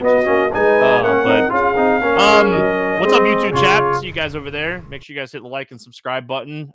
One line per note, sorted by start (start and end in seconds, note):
0.00 0.25 B3
0.00 0.24 B3
0.00 0.52 F#4
0.00 0.53 D#5
0.24 0.52 A#3
0.24 0.49 C#4
0.52 1.00 G#3
0.52 1.03 D#4
0.52 1.02 B4
0.52 1.03 G#5
1.00 1.23 A#3
1.00 1.27 C#4
1.00 1.52 A#4
1.00 1.53 F#5
1.23 1.48 C4
1.23 1.49 D#4
1.49 1.76 C#4
1.49 1.74 F4
1.49 2.02 G#4
1.49 2.51 F5
1.76 2.01 C4
1.76 2.01 D#4
2.01 2.26 A#3
2.01 3.02 C#4
2.01 3.02 A#4
2.26 2.51 G#3
2.51 3.02 F#3
2.51 3.51 D#5
3.02 3.52 G#3
3.02 3.52 C4
3.02 4.02 G#4
3.51 4.02 C#3
3.51 4.03 F4
3.51 4.01 C#5